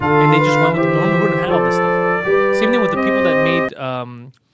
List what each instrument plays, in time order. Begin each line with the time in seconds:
0.00 tuba D3, trombone F4, horn A4, trumpet F5
0.37 horn B4
0.71 tuba E3, trombone G4, horn C5, trumpet E5
1.46 tuba F3, trombone A4, trumpet D5
2.24 tuba G3, trombone G4, horn B4
2.93 tuba C4, horn C5, trumpet D#5